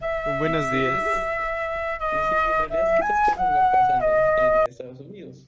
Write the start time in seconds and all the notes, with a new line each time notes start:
0.01 E5
1.99 D#5
2.70 E5
3.01 G#5
3.36 F#5
4.00 D#5